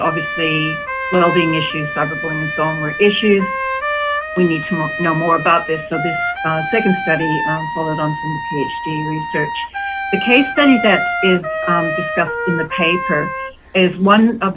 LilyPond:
\new Staff \with { instrumentName = "trumpet" } { \time 4/4 \tempo 4 = 142 d''2 c''2 | d''1 | c''4 d''4 dis''2~ | dis''2 f''4 g''4~ |
g''4 a''4 ais''2~ | ais''2. g''4~ | g''4 f''2 dis''4~ | dis''4 ais'4 c''2 | }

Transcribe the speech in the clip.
obviously well-being issues, cyberbullying and so on were issues. We need to mo- know more about this. So this uh, second study um, followed on from the PhD research. The case study that is um, discussed in the paper is one of